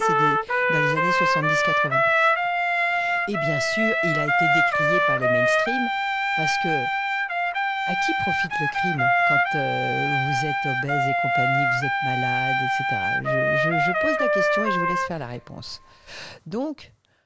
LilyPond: \new Staff \with { instrumentName = "trumpet" } { \time 4/4 \tempo 4 = 127 a'4 b'4 c''4 d''4 | e''4 f''2 e''4~ | e''4 f''4 d''4 dis''4 | g''2.~ g''8 f''8 |
g''2 gis''8 g''8 f''4 | g''2. f''4~ | f''4 g''2. | dis''4 f''8 dis''8 d''4 c''4 | }